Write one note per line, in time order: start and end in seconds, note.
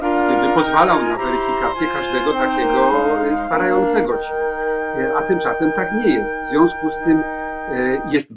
0.00 0.58 D4
0.00 0.59 F4
0.00 1.18 A#4
0.00 0.56 F5
0.56 1.17 D#4
0.56 0.89 D#4
0.56 0.85 G5
0.86 1.16 F4
0.86 1.15 G#5
1.15 1.75 E4
1.15 1.74 G4
1.15 3.49 C5
1.15 1.74 A#5
1.74 2.33 F4
1.74 2.31 F4
1.74 2.33 G#5
2.31 2.59 C4
2.31 3.50 D#4
2.31 2.91 G5
2.59 2.88 A#3
2.91 3.50 G#3
2.91 4.08 F5
3.49 4.08 A#3
3.49 4.08 D4
3.49 8.15 A#4
4.08 6.99 D#3
4.08 8.15 D#4
4.08 8.15 G5
6.99 8.15 D#4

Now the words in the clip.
gdyby pozwalał na weryfikację każdego takiego e, starającego się. E, a tymczasem tak nie jest. W związku z tym jest